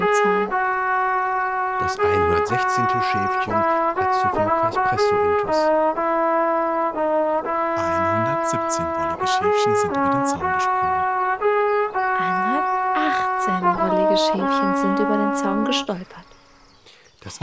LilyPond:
\new Staff \with { instrumentName = "trombone" } { \time 4/4 \tempo 4 = 121 gis'4 fis'2. | gis'4 fis'2 e'4 | fis'8. dis'16 e'8 fis'8 gis'4 dis'4 | e'2 dis'4 e'4~ |
e'2~ e'8 fis'8 gis'4 | cis'4 fis'2 gis'4 | fis'2.~ fis'8 f'16 e'16 | dis'4 cis'2. | }